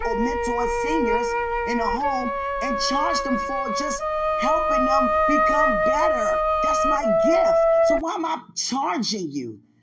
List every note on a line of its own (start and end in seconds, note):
0.00 1.99 A#4
2.01 3.98 C#5
3.98 6.98 D#5
7.00 8.00 E5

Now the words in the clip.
or mentors, seniors in the home and charge them for just helping them become better. That's my gift. So why am I charging you?